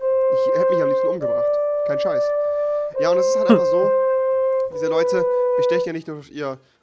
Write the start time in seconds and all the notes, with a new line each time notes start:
0.00 C5
1.20 D5
2.94 C5
4.71 B4